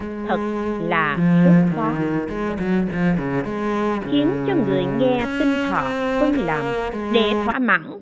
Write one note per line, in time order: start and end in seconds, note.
0.00 1.15 G#3
1.15 1.70 F3
1.70 2.28 D#3
2.29 2.58 G#3
2.59 2.88 F#3
2.92 3.17 F3
3.17 3.44 C#3
3.44 4.02 G#3
4.04 5.19 C#3
5.21 5.75 C#4
5.75 6.33 C4
6.36 6.92 A#3
6.92 7.50 G#3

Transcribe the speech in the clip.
thật là rất khó. Khiến cho người nghe tinh thọ phân làm để thỏa mãn,